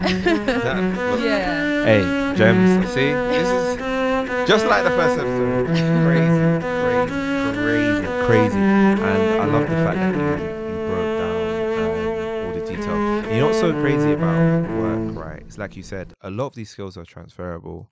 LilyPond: \new Staff \with { instrumentName = "cello" } { \time 4/4 \tempo 4 = 127 fis8 gis8 ais8 fis8 b8 cis'8 d'4 | cis'4 fis4 b2 | c'4 b8 a8 b4 b,4 | e2 b4 cis'4 |
d'4 b4 g4 a4 | d8 e8 fis8 d8 a2~ | a2. gis4 | a4 d4 e4 a,4 | }